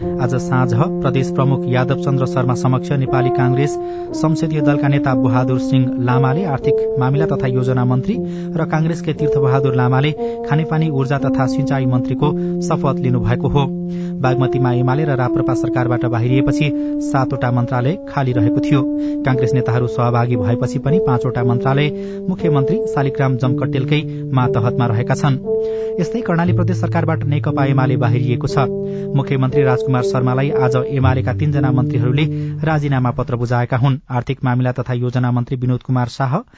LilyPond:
\new Staff \with { instrumentName = "tuba" } { \time 4/4 \tempo 4 = 59 f2. f'4 | dis'8 d'8 c'4 ais8 a8 g4 | f4 a4 ais4 c'4 | f2 f'4 e'4 |
d'4 cis'4 d'4 a4 | b8 a8 g4 a4 d4 | g4 a4 a,4 d4 | g4 a8 g8 a8 g,8 d4 | }